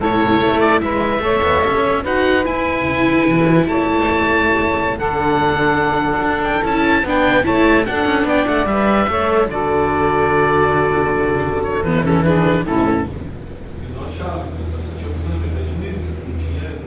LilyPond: <<
  \new Staff \with { instrumentName = "oboe" } { \time 4/4 \tempo 4 = 147 cis''4. d''8 e''2~ | e''4 fis''4 gis''2~ | gis''4 a''2.~ | a''16 fis''2.~ fis''8 g''16~ |
g''16 a''4 g''4 a''4 fis''8.~ | fis''16 g''8 fis''8 e''2 d''8.~ | d''1~ | d''8 cis''8 b'8 a'8 b'4 a'4 | }
  \new Staff \with { instrumentName = "saxophone" } { \time 4/4 a'2 b'4 cis''4~ | cis''4 b'2.~ | b'4 cis''2.~ | cis''16 a'2.~ a'8.~ |
a'4~ a'16 b'4 cis''4 a'8.~ | a'16 d''2 cis''4 a'8.~ | a'1~ | a'2 gis'4 e'4 | }
  \new Staff \with { instrumentName = "viola" } { \time 4/4 e'2. a'4~ | a'4 fis'4 e'2~ | e'1~ | e'16 d'2.~ d'8.~ |
d'16 e'4 d'4 e'4 d'8.~ | d'4~ d'16 b'4 a'4 fis'8.~ | fis'1~ | fis'4 b8 cis'8 d'4 cis'4 | }
  \new Staff \with { instrumentName = "cello" } { \time 4/4 a,4 a4 gis4 a8 b8 | cis'4 dis'4 e'2 | e4 a2.~ | a16 d2. d'8.~ |
d'16 cis'4 b4 a4 d'8 cis'16~ | cis'16 b8 a8 g4 a4 d8.~ | d1~ | d4 e2 a,4 | }
>>